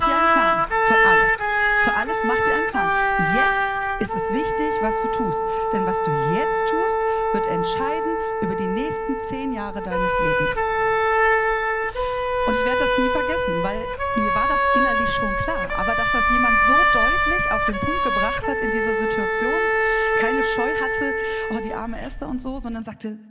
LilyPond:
\new Staff \with { instrumentName = "oboe" } { \time 4/4 \tempo 4 = 88 e'4 a'4 gis'4 a'4 | g'2 a'2~ | a'1~ | a'2~ a'8 b'4 a'8~ |
a'4. b'2~ b'8~ | b'8 cis''2~ cis''8 d''4~ | d''2 cis''4 a'4~ | a'1 | }